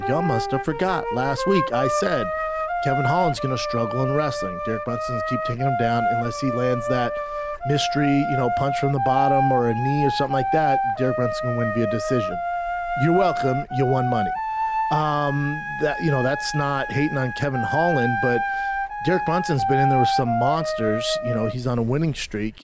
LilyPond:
\new Staff \with { instrumentName = "flute" } { \time 4/4 \tempo 4 = 89 g'4 ais'4 c''8 d''8 dis''4 | f''4 d''2~ d''16 dis''8.~ | dis''16 f''4 d''2 f''8.~ | f''4~ f''16 g''4 gis''4 g''8.~ |
g''16 dis''2 f''4.~ f''16~ | f''16 fis''4 a''4 gis''4.~ gis''16~ | gis''2 g''2 | gis''4 g''4 f''8 dis''4. | }